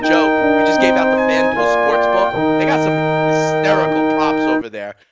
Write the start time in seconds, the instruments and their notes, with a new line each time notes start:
0.00 tuba D#4, trombone D#4, horn A#4, trumpet G5
0.41 tuba D4
0.76 tuba C4, horn C5
1.17 trumpet G#5
1.55 tuba A#3, trombone F4, horn D5
1.92 trumpet G5
2.32 tuba D#3, trombone D#4, horn A#4
3.86 tuba D#4